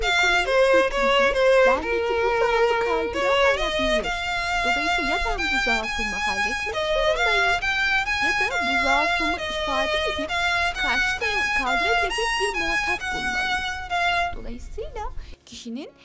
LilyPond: \new Staff \with { instrumentName = "violin" } { \time 4/4 \tempo 4 = 134 f''4 c''4 cis''4 c''4 | ais'2. cis''4 | dis''4 f''2. | g''4 gis''2 dis''4 |
f''4 g''4 gis''4 f''4~ | f''4 dis''2 f''4 | fis''4 gis''4 f''4 ais''4 | gis''4 fis''2 f''4 | }